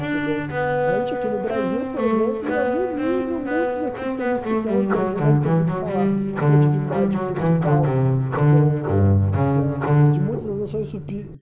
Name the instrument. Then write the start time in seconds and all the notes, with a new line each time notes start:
double bass
0.00 D4
0.50 B3
1.49 C4
1.96 A3
2.49 B3
2.97 C4
3.45 B3
3.97 C4
4.18 B3
4.44 A3
4.67 G3
4.94 F#3
5.19 D3
5.44 E3
5.67 F#3
5.88 G3
6.40 D3
6.92 G3
7.13 F#3
7.39 E3
7.65 D3
7.85 C3
8.36 D3
8.87 G2
9.34 C#3
9.85 D3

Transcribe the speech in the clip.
entendeu? A gente aqui no Brasil, por exemplo, em algum nível, muitos aqui que estão me escutando já devem ter ouvido falar que a divindade principal da, das, de muitas das nações tupi,